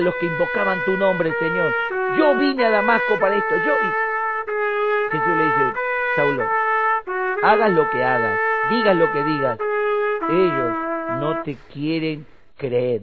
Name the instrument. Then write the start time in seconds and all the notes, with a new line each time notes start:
trumpet
0.00 B4
1.29 A#4
1.90 F#4
2.57 B4
3.19 A4
4.47 G#4
5.09 A4
5.74 B4
6.39 A4
7.07 F#4
7.36 G#4
7.67 A4
9.59 G#4
10.21 E4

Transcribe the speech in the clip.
los que invocaban tu nombre, Señor. Yo vine a Damasco para esto. Yo y Jesús le dice, Saulo, hagas lo que hagas, digas lo que digas, ellos no te quieren creer,